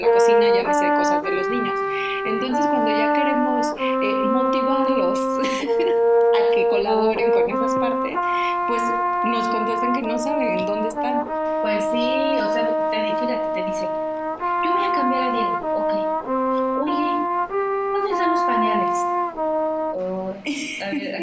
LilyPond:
\new Staff \with { instrumentName = "trombone" } { \time 4/4 \tempo 4 = 96 ais4 d'4 g'2 | d'2 c'2~ | c'4 ais2 a8 ais8 | c'4 f'2. |
dis'4. d'8 dis'2~ | dis'2. f'4~ | f'4 dis'4 c'4 f'4 | g'4 f'2 dis'4 | }